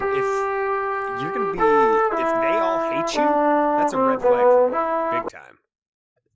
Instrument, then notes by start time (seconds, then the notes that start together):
trombone
0.00 G4
1.59 A4
2.12 E4
3.14 D4
3.93 C4
4.22 B3
4.72 E4